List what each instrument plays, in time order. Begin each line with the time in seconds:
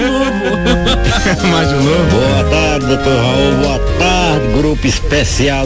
0.00 cello G#3, horn C4, clarinet C5 G#5
0.24 cello G3
0.46 cello F3, horn F4
0.90 cello A#3, clarinet C#5 G5
1.15 cello C4, horn D#4, clarinet D#5
1.36 cello C#4, horn C#4, clarinet G#4 F5
1.84 cello G3, clarinet A#4 D#5
2.31 cello G#3, horn C4, clarinet G#4
2.79 horn C#4, cello C#4, clarinet F5
3.24 cello G3, clarinet A#4 D#5
3.46 horn A#3
3.69 cello D#3, horn D#4, clarinet G#4 C#5
3.93 clarinet G4
4.16 cello G#3, clarinet G#4 C5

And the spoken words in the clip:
novo. Novo. Boa tarde, doutor Raul. Boa tarde, grupo especial